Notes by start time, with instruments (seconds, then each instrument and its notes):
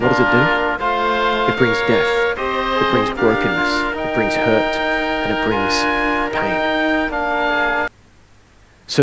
0.00 cello A#3, trombone D4, oboe F4 A#4
0.79 cello A3, trombone F4, oboe C5 F5
1.56 cello A#3, trombone A#4, oboe C#5
2.35 cello C4, trombone G4, oboe C5 D#5
2.74 trombone G#4
3.16 cello D4, trombone G4, oboe A#4 F5
3.56 trombone F4
3.92 cello D#4, trombone D#4, oboe G5
5.50 cello D4, trombone F4, oboe G#5
6.32 trombone D#4, cello D#4, oboe G5
7.10 cello A#3, trombone D4, oboe F5
7.48 oboe G#4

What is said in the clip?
what does it do? It brings death, it brings brokenness, it brings hurt, and it brings pain. So